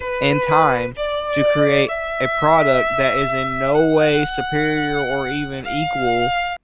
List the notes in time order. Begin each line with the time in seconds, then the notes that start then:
0.00 B4
0.96 D5
1.88 E5
3.74 F#5
5.65 F5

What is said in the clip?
and time to create a product that is in no way superior or even equal